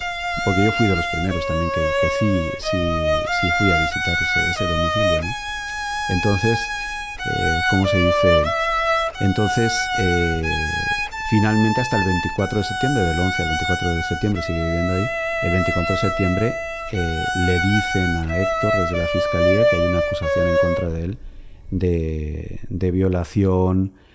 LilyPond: \new Staff \with { instrumentName = "violin" } { \time 4/4 \tempo 4 = 92 f''2 cis''2 | dis''4 f''4 fis''4 dis''4 | gis''2. fis''4 | d''4 e''4 fis''2 |
gis''4 a''2 fis''4~ | fis''2 e''2~ | e''2 fis''2 | e''4 d''2 cis''4 | }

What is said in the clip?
Porque yo fui de los primeros también que, que sí, sí, sí fui a visitar ese, ese domicilio, ¿no? Entonces, eh, ¿cómo se dice? Entonces, eh, finalmente hasta el 24 de septiembre, del 11 al 24 de septiembre, sigue viviendo ahí, el 24 de septiembre eh, le dicen a Héctor desde la Fiscalía que hay una acusación en contra de él de, violación,